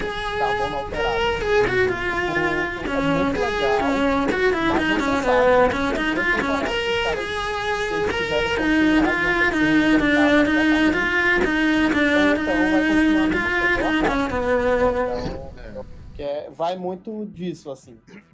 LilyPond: \new Staff \with { instrumentName = "cello" } { \time 4/4 \tempo 4 = 126 gis'2 ais'4 gis'8 fis'8 | f'2 cis'4 gis'4 | cis'4 fis'8 e'8 dis'8 cis'8 b4 | cis'8 dis'8 f'8 cis'8 ais'4 gis'4~ |
gis'4 ais'4 dis'4 f'4 | dis'4 d'4 dis'4 f'4 | dis'4 d'4 dis'2 | f'4 dis'8 cis'8 b2 | }